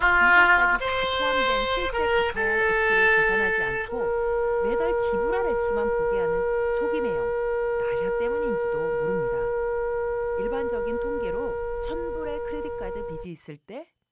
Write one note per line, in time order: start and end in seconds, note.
0.00 0.78 F4
0.80 1.93 C5
1.93 2.32 A#4
2.36 3.88 A4
3.88 13.23 A#4